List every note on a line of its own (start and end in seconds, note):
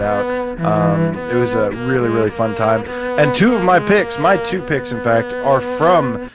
0.00 0.57 B3
0.57 1.14 E3
1.14 1.71 B3
1.73 1.99 A#3
1.99 2.27 G#3
2.28 2.85 A#3
2.86 3.41 B3
3.41 3.69 A#3
3.70 3.96 G#3
3.96 4.54 A#3
4.57 6.29 B3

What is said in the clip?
out. Um, it was a really, really fun time. And two of my picks, my two picks, in fact, are from